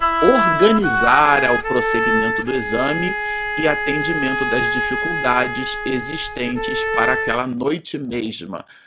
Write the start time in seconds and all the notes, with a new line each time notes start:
0.00 E4
0.82 F#4
1.23 G#4
1.63 A4
2.45 G#4
6.55 A4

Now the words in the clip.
organizar o prosseguimento do exame e atendimento das dificuldades existentes para aquela noite mesma.